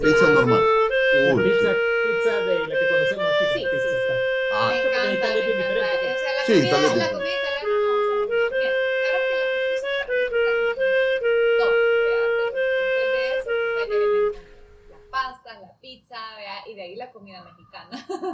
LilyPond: \new Staff \with { instrumentName = "clarinet" } { \time 4/4 \tempo 4 = 134 ais'4 a'4 c''4 ais'4~ | ais'2 c''4 d''4 | c''1~ | c''1 |
cis''4 gis'4. ais'8 c''4~ | c''2 cis''8 b'8 ais'4 | c''4 ais'2. | c''2 ais'4 gis'4 | }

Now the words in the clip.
Pizza normal. La Uy, pizza, sí. pizza de la que conocemos aquí como Sí, pizza. sí. Ah, Me encanta, Italia es me bien encanta. diferente, O sea, la, Sí, comida, la comida italiana me gusta un montón. Mira, la verdad es que las pupusas para mí están en el top, vea, pero después de eso quizás ya vienen como las pastas, la pizza, vea, y de ahí la comida mexicana.